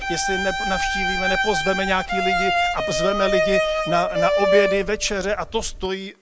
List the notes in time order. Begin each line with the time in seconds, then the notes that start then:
0.00 G5
2.08 F5
2.76 D#5
4.14 D5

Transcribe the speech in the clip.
jestli navštívíme, nepozveme nějaký lidi a zveme lidi na, na obědy, večeře a to stojí